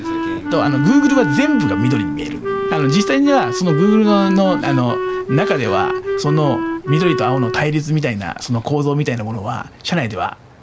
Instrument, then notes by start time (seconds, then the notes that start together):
clarinet
0.00 E4
0.41 D4
2.41 G4
3.22 F#4
3.64 G4
4.02 E4
4.41 D4
4.61 E4
4.85 F#4
5.25 G4
5.60 F#4
6.03 G4
6.22 F#4
6.39 E4
6.83 F#4